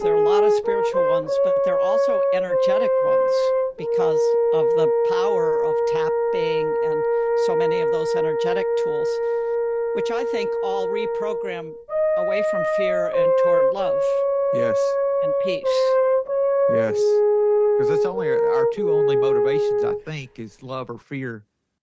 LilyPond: \new Staff \with { instrumentName = "horn" } { \time 4/4 \tempo 4 = 96 gis'4 ais'8 c''8 cis''2 | c''2 ais'2~ | ais'1~ | ais'1~ |
ais'2. dis''4~ | dis''4 c''4 cis''2~ | cis''4 c''4 cis''4 gis'4~ | gis'4 ais'4 gis'2 | }